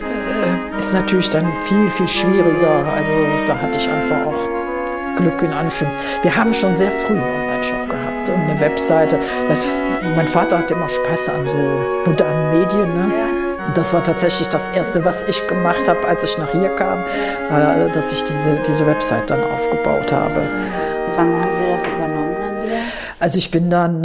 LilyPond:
<<
  \new Staff \with { instrumentName = "trumpet" } { \time 4/4 \tempo 4 = 84 gis'4 ais'4 c''4 d''4 | dis''4 f''4 cis''2 | gis''4 fis''8 e''8 dis''4 e''4~ | e''4 dis''8 e''8 fis''4 dis''4 |
gis''2. fis''4~ | fis''4 dis''2 f''4~ | f''8 fis''8 gis''2 f''4~ | f''4 dis''2. | }
  \new Staff \with { instrumentName = "flute" } { \time 4/4 dis'2 gis'2 | ais'4 f'2~ f'8 fis'8 | gis'4 fis'2 gis'4 | fis'2 b'2 |
cis''4 dis''4 cis''2~ | cis''4 c''2 cis''4 | gis'2 c''4 ais'4~ | ais'8 gis'8 g'2. | }
  \new Staff \with { instrumentName = "viola" } { \time 4/4 c'4 dis'2 f'4 | dis'4 c'4 cis'2~ | cis'2 b2 | cis'4 b8 cis'8 dis'8 e'8 fis'4~ |
fis'2 f'4 ais'4~ | ais'4 gis'2. | cis'4 dis'2. | d'4 ais2. | }
  \new Staff \with { instrumentName = "bassoon" } { \time 4/4 gis4 g4 gis4 g8 f8 | g4 a4 ais8 b8 cis'4~ | cis'4 ais4 b4 gis4 | ais4 b4 b,4 b4 |
ais4 b4 cis'4 fis4~ | fis4 gis2 cis4 | cis'4 c'4 ais8 gis8 ais4 | ais,4 dis2. | }
>>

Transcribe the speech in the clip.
äh, ist natürlich dann viel, viel schwieriger. Also da hatte ich einfach auch Glück in Anführungszeichen. Wir haben schon sehr früh einen Online-Shop gehabt mhm. und eine mhm. Webseite. Das, mein Vater hatte immer Spaß an so modernen Medien. Ne? Ja. Und das war tatsächlich das Erste, was ich gemacht habe, als ich nach hier kam, war, dass ich diese, diese Website dann aufgebaut habe. Wann haben Sie das übernommen dann wieder? Also ich bin dann